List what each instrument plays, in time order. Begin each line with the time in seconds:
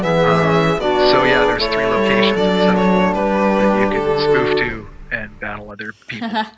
0.00 cello E3, trombone B3, viola G#4, violin E5
0.40 trombone C#4
0.77 cello B3, trombone D4, viola F#4, violin D5
1.19 viola G#4
1.57 cello A3, trombone E4, viola A4, violin C#5
1.95 cello G3
2.36 cello F#3, trombone D4, violin D5
2.76 violin C#5
3.12 cello G3, viola G4, violin B4
3.91 cello D3, violin A4
4.29 viola F#4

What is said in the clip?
Um, so yeah, there's three locations at the South Pole that you can spoof to and battle other people